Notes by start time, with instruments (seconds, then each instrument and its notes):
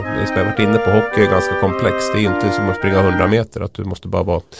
0.00 bassoon C4, clarinet D#4 G#5, trumpet D#5
0.29 clarinet G5
0.53 bassoon A#3, clarinet A#4 F5, trumpet D5
1.09 bassoon B3, clarinet G4 G5
1.65 bassoon C4, trumpet C5, clarinet D#5
2.21 bassoon D4, clarinet F4 F5, trumpet A#4
2.78 clarinet D#4 G5, bassoon D#4
3.05 clarinet D4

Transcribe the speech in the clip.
Det som jag varit inne på, hockey är ganska komplext. Det är ju inte som att springa 100 meter, att du måste bara vara